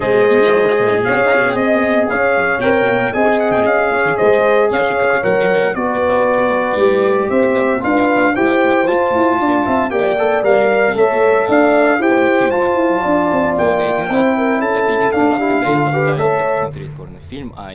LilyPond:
<<
  \new Staff \with { instrumentName = "trumpet" } { \time 4/4 \tempo 4 = 115 dis''2 f''4 dis''4 | f''4 g''4 gis''8 fis''16 g''16 f''4 | dis''4 f''4 fis''4 d''4~ | d''2 e''4 f''4 |
g''4 a''2 g''4 | f''4 e''4 f''4 g''4 | a''2 g''2 | a''4 f''2 e''4 | }
  \new Staff \with { instrumentName = "horn" } { \time 4/4 c''2 cis''4 dis''4 | cis''2 dis''4. cis''8 | c''4 cis''2 b'4~ | b'2 c''4 b'4 |
c''2 d''8 e''8 d''4~ | d''4 cis''4 d''4 c''4~ | c''4 d''2 c''8 ais'8 | a'4. g'8 a'8 b'8 cis''4 | }
  \new Staff \with { instrumentName = "trombone" } { \time 4/4 gis'1~ | gis'4 ais'4 gis'2~ | gis'2 ais'4 fis'4~ | fis'4 g'2 f'4 |
g'4 f'2 g'8 a'8 | ais'4 a'2 g'4 | f'2. e'4~ | e'4 d'8 e'8 f'8 g'8 a'4 | }
  \new Staff \with { instrumentName = "tuba" } { \time 4/4 gis2 cis'4 c'4 | cis'4 c'8 ais8 c'4 cis'4 | gis4 cis'4 fis4 b4~ | b4 g4 c'4 d'4 |
e'4 f'8 e'8 d'8 c'8 ais4 | g4 a4 d'4 e'4 | f'8 e'8 d'8 c'8 ais4 c'4 | cis'4 d'4 d4 a4 | }
>>